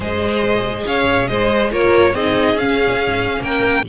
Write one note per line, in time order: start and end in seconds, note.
0.00 0.84 G#3
0.00 1.69 G#4
0.00 0.85 C5
0.00 0.87 D#5
0.85 1.28 C#4
0.85 1.29 C#5
0.85 1.27 F5
1.27 1.71 G#3
1.27 1.70 C5
1.27 1.70 D#5
1.70 2.14 A#3
1.70 2.13 F4
1.70 2.13 A#4
1.70 2.15 C#5
2.14 2.54 C4
2.14 2.59 D#4
2.14 3.41 G#4
2.14 2.57 D#5
2.54 3.40 C#4
2.54 3.83 C#4
2.54 3.43 F5
3.40 3.83 A#3
3.40 3.83 A#4
3.40 3.83 G5